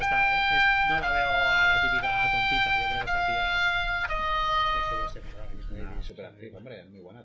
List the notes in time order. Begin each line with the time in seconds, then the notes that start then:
0.00 G5
1.02 F5
2.02 G5
3.06 F5
4.08 D#5